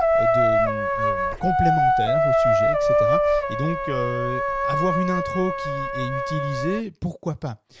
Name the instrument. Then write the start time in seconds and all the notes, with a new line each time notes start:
flute
0.00 E5
0.66 C#5
1.40 F#5
2.06 E5
2.73 D5
3.41 C#5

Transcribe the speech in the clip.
de euh, complémentaire au sujet etc et donc euh, avoir une intro qui est utilisée pourquoi pas?